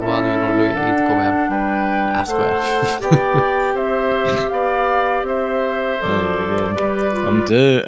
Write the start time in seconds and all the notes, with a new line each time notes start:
0.00 C#4 E4 A4 E5
0.74 D4 F#5
1.48 G3 B4 G5
2.24 A3 A4 C5 F#5
2.99 B3 G4 D5 G5
3.74 C4 C5 E5
4.48 B3 D5 F5
5.22 C4 C5 E5
5.99 F3 A4 D5
6.74 G3 G4 B4
7.11 F4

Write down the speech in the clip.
då hade vi nog inte kommit hem. Nej skojar. herregud. Om du,